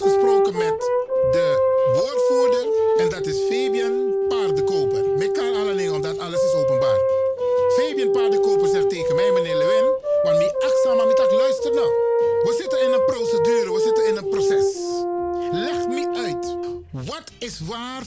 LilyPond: \new Staff \with { instrumentName = "horn" } { \time 4/4 \tempo 4 = 114 g'4 a'8 b'8 c''2 | b'4 a'4 g'2~ | g'1 | c''2 b'4 g'4~ |
g'4 b'4 c''4 d''4 | c''2 ais'2 | c''4 ais'4 a'4 g'4 | f'1 | }